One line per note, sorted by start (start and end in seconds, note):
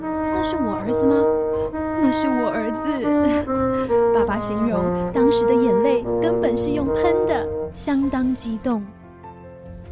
0.00 0.84 D#4
0.84 1.70 D#3
1.71 3.00 D#4
3.01 3.44 D4
3.45 3.88 C4
3.88 4.27 A#3
4.27 4.69 G#3
4.69 5.12 F3
5.12 5.98 A#3
6.02 6.84 A#2
6.84 7.69 D#3